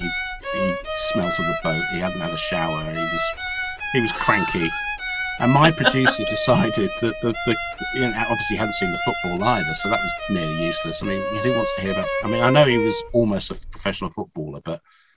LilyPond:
\new Staff \with { instrumentName = "violin" } { \time 4/4 \tempo 4 = 147 fis''4 cis''4 dis''4 e''4 | fis''4 dis''2~ dis''16 e''8.~ | e''16 fis''4 gis''4 a''4 gis''8.~ | gis''16 fis''4 e''8 dis''2~ dis''16~ |
dis''2 f''4 fis''4 | gis''4 f''2 fis''4 | f''4 dis''2 cis''4~ | cis''4 dis''8 cis''8 c''4 ais'4 | }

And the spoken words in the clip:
He he smelt of the boat. He hadn't had a shower. He was he was cranky. And my producer decided that the, the, you know, obviously hadn't seen the football either, so that was nearly useless. I mean, who wants to hear about? I mean, I know he was almost a professional footballer, but